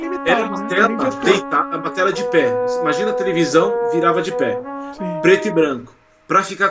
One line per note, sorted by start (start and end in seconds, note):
0.00 2.12 C#4
2.13 3.55 B3
3.56 4.26 A#3
4.26 4.62 B3
4.62 4.97 C#4
4.97 5.67 D#4